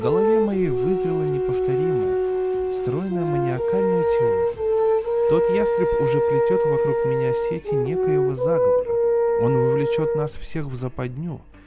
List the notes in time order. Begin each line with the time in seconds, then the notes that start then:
0.00 A4
0.52 F#4
3.09 F4
3.56 A#4
4.56 A4
5.04 A#4
7.65 G#4
7.85 F#4
8.37 B4
8.85 A#4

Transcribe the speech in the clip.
голове моей вызрела неповторимая, стройная маниакальная теория. Тот ястреб уже плетет вокруг меня сети некоего заговора. Он вовлечет нас всех в западню,